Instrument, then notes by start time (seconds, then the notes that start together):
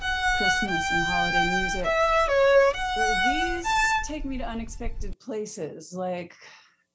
violin
0.00 F#5
0.67 G5
1.84 E5
2.28 C#5
2.73 F#5
3.63 A5